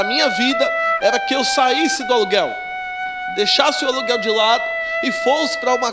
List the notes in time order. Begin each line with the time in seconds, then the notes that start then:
0.00 F#5
0.50 E5
1.01 G5
2.00 F#5
3.92 E5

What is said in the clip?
a minha vida era que eu saísse do aluguel, deixasse o aluguel de lado e fosse para uma